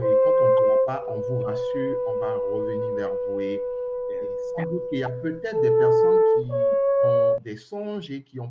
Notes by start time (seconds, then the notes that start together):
0.00 C5
0.90 B4
5.51 A4
6.49 C#5